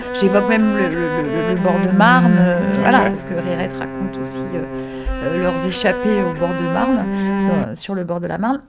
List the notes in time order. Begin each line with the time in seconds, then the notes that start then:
0.00 B3
0.59 C4
0.93 B3
1.25 A3
1.58 G3
1.88 F3
2.56 G3
3.15 C3
5.06 C4
5.72 B3
6.36 C4
7.00 G3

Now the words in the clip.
J'évoque même le, le- le- le bord de Marne, euh, voilà, parce que Rirette raconte aussi euh, euh, leurs échappées au bord de Marne, dans- sur le bord de la Marne.